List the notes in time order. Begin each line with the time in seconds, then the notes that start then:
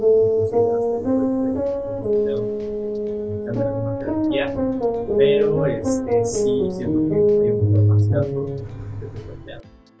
0.00 A3
0.52 A#3
1.04 C4
1.55 C#4
2.02 G#3
3.54 C#4
4.07 D#4
4.30 C#4
4.55 C4
4.80 A#3
5.08 G#3
5.55 C#4
5.84 C4
6.07 A#3
6.33 G#3
6.59 F#3
6.85 D#3
7.09 G#3
7.59 G#2
8.10 C#3